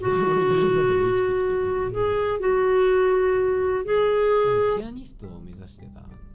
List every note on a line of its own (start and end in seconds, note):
0.00 1.91 F#4
1.91 2.40 G#4
2.40 3.84 F#4
3.84 4.80 G#4